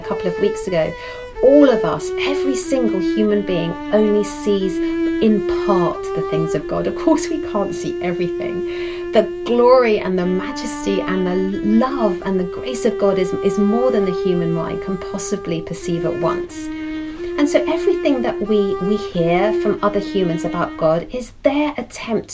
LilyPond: \new Staff \with { instrumentName = "viola" } { \time 4/4 \tempo 4 = 91 a'4 b'4 a'4 fis'4 | e'4 d'2 e'4 | f'4 g'4 f'2~ | f'2.~ f'8 d'8~ |
d'4. e'8 f'8 g'4.~ | g'1 | f'4 dis'4 f'2 | g'4 f'4 dis'2 | }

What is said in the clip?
couple of weeks ago, all of us, every single human being, only sees in part the things of God. Of course, we can't see everything. The glory and the majesty and the love and the grace of God is, is more than the human mind can possibly perceive at once. And so everything that we, we hear from other humans about God is their attempt